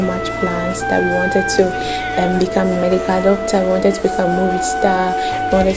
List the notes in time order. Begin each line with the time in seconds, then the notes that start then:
0.00 E5
0.79 G5
1.60 F#5
2.44 E5
4.02 F#5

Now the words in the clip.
much plans that we wanted to um, become a medical doctor we wanted to become a movie star we wanted